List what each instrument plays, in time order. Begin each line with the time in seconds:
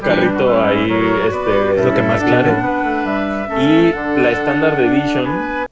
0.00 bassoon G3, clarinet D4, oboe G4, flute B4
0.33 oboe F#4
0.44 clarinet C#4, oboe E4
0.88 bassoon F#3, clarinet F#4, oboe A#4, flute C#5
1.30 bassoon B3, oboe B4, flute D5
1.72 bassoon C#4, clarinet E4, oboe A4, flute E5
2.18 bassoon D4, clarinet D4, flute F#5
2.40 bassoon C#4
2.60 bassoon B3, oboe B4
2.82 bassoon A3
3.04 bassoon G3, flute E5
3.46 bassoon A3, clarinet C#4, oboe A4
3.92 bassoon D3, clarinet D4, flute F#5
4.83 bassoon D4
5.23 bassoon B3, oboe B4, flute G#5